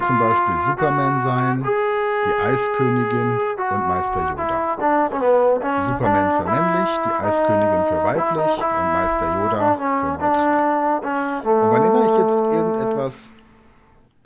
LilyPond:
\new Staff \with { instrumentName = "trombone" } { \time 4/4 \tempo 4 = 147 f'2 fis'2 | gis'1~ | gis'8. fis'2 e'4 d'16~ | d'8 cis'16 b4 cis'4 d'4 e'16~ |
e'4.~ e'16 dis'2~ dis'16 | e'8 dis'8 e'2~ e'8 d'8 | cis'4 d'2 cis'4 | a1 | }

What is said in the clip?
zum Beispiel Superman sein, die Eiskönigin und Meister Yoda. Superman für männlich, die Eiskönigin für weiblich und Meister Yoda für neutral. Und wann immer ich jetzt irgendetwas